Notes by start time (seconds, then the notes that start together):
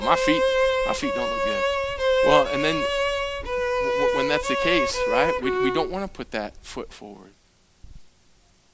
0.00 C5
1.01 C#5
1.98 C5
2.44 C#5
3.44 B4
4.42 C#5
4.92 B4
5.42 F#4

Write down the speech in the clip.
My feet, my feet don't look good. Well, and then w- when that's the case, right, we, we don't want to put that foot forward.